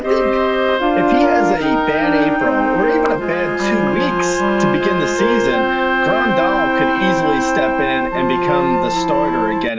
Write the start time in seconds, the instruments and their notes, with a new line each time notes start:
0.00 bassoon C4, clarinet G4, oboe C5, flute D#5
0.78 bassoon D4, clarinet F4, flute F5
1.20 oboe A#4
1.57 bassoon D#4, clarinet D#4, flute G5
2.01 bassoon D4
2.39 bassoon C4, oboe C5
2.80 bassoon A#3
3.17 bassoon G#3, clarinet F4, flute G#5
3.58 bassoon G3
3.96 bassoon F3
4.38 bassoon G3
4.77 bassoon G#3
5.16 bassoon A#3
5.51 bassoon C4, flute G5
6.35 clarinet E4
8.10 bassoon F3, clarinet F4, flute A5
8.91 clarinet E4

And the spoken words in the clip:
think if he has a bad April or even a bad two weeks to begin the season, Grandal could easily step in and become the starter again